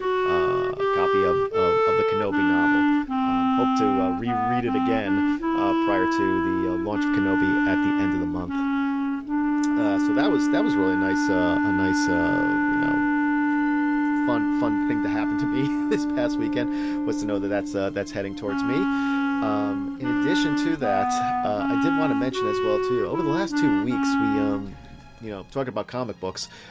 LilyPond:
\new Staff \with { instrumentName = "clarinet" } { \time 4/4 \tempo 4 = 78 fis'4 g'4 a'4 d'4 | c'4. b8 c'8 d'8 e'4~ | e'4 d'2 cis'4 | d'1~ |
d'1~ | d'1 | cis'2 d'4 b4 | cis'4 fis'4 e'8 d'8 cis'4 | }